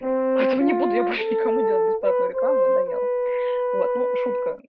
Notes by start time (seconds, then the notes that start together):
0.01 C4
0.58 F4
1.16 A4
2.02 B4
2.33 C5
2.86 B4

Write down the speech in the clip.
Поэтому не буду я больше никому делать бесплатную рекламу, надоело. Вот, ну, шутка.